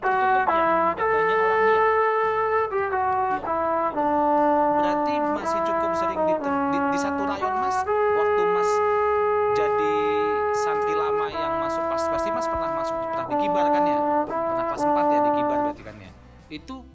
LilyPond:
\new Staff \with { instrumentName = "trombone" } { \time 4/4 \tempo 4 = 122 fis'4 e'4 a'2~ | a'4. g'8 fis'4 e'4 | d'2. e'4~ | e'8 dis'8 cis'2 fis'4 |
gis'1~ | gis'2. e'4~ | e'2. d'4~ | d'4 e'4 d'2 | }